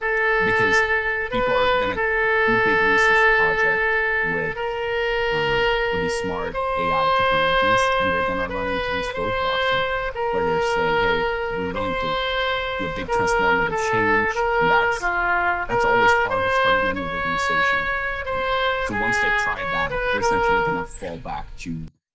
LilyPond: \new Staff \with { instrumentName = "oboe" } { \time 4/4 \tempo 4 = 92 a'2 b'4 a'4~ | a'2. ais'4~ | ais'2 c''2~ | c''4 b'4 c''4. ais'8~ |
ais'2 c''2 | ais'4 a'4 ais'4 f'4 | ais'4 c''4 cis''2 | c''4 gis'4 cis''8 b'8 ais'4 | }